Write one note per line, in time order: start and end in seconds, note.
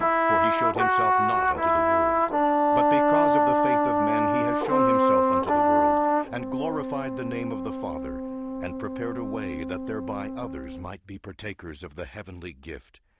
0.00 0.75 E4
0.78 1.56 F#4
1.56 2.31 E4
2.31 4.65 D4
4.68 5.46 C4
5.48 6.24 D4
6.24 10.89 C4